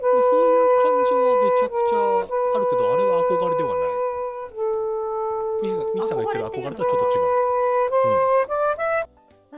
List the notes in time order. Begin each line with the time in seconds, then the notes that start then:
0.00 B4
1.68 A#4
2.28 B4
4.51 A4
6.77 B4
7.89 C5
8.47 D5
8.76 E5